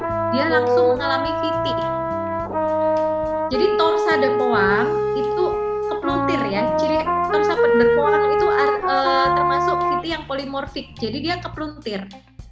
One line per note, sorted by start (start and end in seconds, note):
0.00 0.48 E4
0.48 0.98 B3
0.98 2.50 E4
2.52 3.52 D#4
3.52 6.02 G#4
6.02 6.52 C#4
6.55 7.05 D#4
7.05 7.29 F4
7.29 7.54 G#4
7.56 8.03 A#4
8.03 8.79 G#4
8.81 9.04 F#4
9.04 10.05 F4